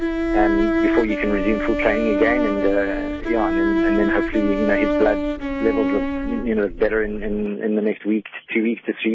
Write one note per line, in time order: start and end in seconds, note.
0.00 1.07 E4
1.08 3.22 D4
3.24 4.31 E4
4.31 5.39 D4
5.39 6.46 C#4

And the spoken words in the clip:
Um, before you can resume full training again, and uh, yeah, and then and then hopefully you know his blood levels look you know better in, in, in the next week, two weeks to three